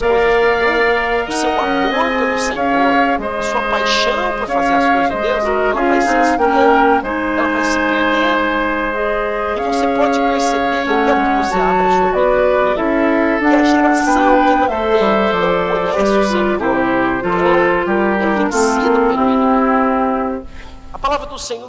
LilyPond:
<<
  \new Staff \with { instrumentName = "flute" } { \time 4/4 \tempo 4 = 94 f''2 fis''4 gis''4 | f''4 dis''2 f''4 | dis''4 f''4 g''4 gis''4~ | gis''2 dis''4 f''4~ |
f''4 fis''4 a''4 d''4 | e''4 fis''4 g''4 e''4 | d''2 c''2 | ais'4 a'4 g'2 | }
  \new Staff \with { instrumentName = "oboe" } { \time 4/4 d''2 dis''2 | cis''4 c''2 cis''4 | c''8 ais'8 gis'4 ais'4 c''4~ | c''2. cis''4~ |
cis''2. b'4 | a'2 b'4 c''4~ | c''4 b'4 g'4 a'4 | g'4 f'4 e'2 | }
  \new Staff \with { instrumentName = "clarinet" } { \time 4/4 ais'2. gis'4~ | gis'1~ | gis'8 fis'8 f'8 dis'8 cis'4 dis'4~ | dis'2 gis'2~ |
gis'4 cis'4 fis'2 | e'4 d'2 a'4~ | a'4 g'8 f'8 e'4 f'4~ | f'8 e'16 d'16 c'2. | }
  \new Staff \with { instrumentName = "bassoon" } { \time 4/4 ais2 dis'8 cis'8 c'4 | cis'4 gis2 cis'4 | gis4 cis'8 c'8 ais4 gis4~ | gis2. cis'4~ |
cis'4 a8 gis8 fis4 b4 | cis'4 d'4 b4 a8 g8 | f4 g4 c4 f4 | g4 a8 ais8 c'2 | }
>>